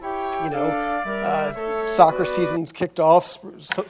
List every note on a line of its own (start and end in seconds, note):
0.00 0.52 E4
0.00 0.48 G4
0.00 0.50 C#5
0.00 0.53 G5
0.48 1.04 D4
0.48 1.00 A4
0.48 1.53 D5
0.48 1.04 F5
1.04 1.54 G3
1.04 1.54 A#4
1.04 2.08 E5
1.54 2.05 A3
1.54 2.06 A4
1.54 2.06 C#5
2.07 2.57 B3
2.07 2.57 F#4
2.07 2.57 B4
2.07 2.57 D5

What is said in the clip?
you know, uh, soccer season's kicked off.